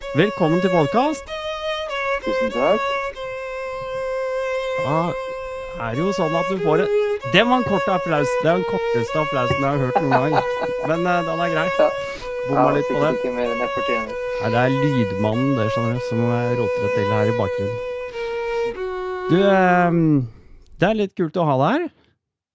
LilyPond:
\new Staff \with { instrumentName = "violin" } { \time 4/4 \tempo 4 = 96 cis''2 dis''4 cis''8 c''8 | cis''4 c''2.~ | c''4. cis''4 gis'4 cis''8~ | cis''4 b'8 ais'4 cis''4 b'8~ |
b'4. cis''2 b'8~ | b'4. cis''4 b'4.~ | b'8 cis''4 b'2~ b'8~ | b'4 ais'4 fis'2 | }